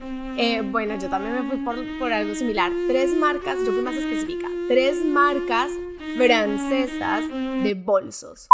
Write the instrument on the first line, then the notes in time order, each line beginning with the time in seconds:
viola
0.00 C4
0.86 C#4
1.70 D#4
2.55 F4
3.42 F#4
3.85 D#4
4.26 F4
6.00 D#4
6.42 C#4
6.87 D#4
7.29 C4